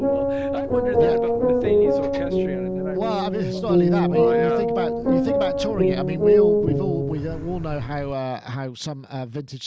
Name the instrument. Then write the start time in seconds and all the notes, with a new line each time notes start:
tuba
0.00 C#4
0.70 B3
0.93 A#3
1.40 B3
1.64 G#3
1.84 C#4
2.29 F#3
3.68 F3
4.12 A#3
5.05 C4
5.26 C#4
5.77 F#3
6.19 G#3
6.66 C#3